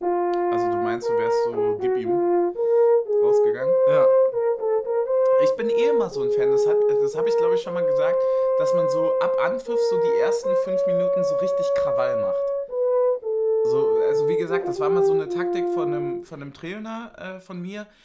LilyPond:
\new Staff \with { instrumentName = "horn" } { \time 4/4 \tempo 4 = 118 f'2 ais'4 gis'8 fis'8 | f'4 ais'4 gis'4 c''4~ | c''8 ais'8 a'8 ais'8 c''4 ais'4 | gis'2 ais'4 c''4~ |
c''2. ais'4~ | ais'8 c''8 cis''2.~ | cis''4 b'4 a'2~ | a'8 g'16 f'16 g'4 f'2 | }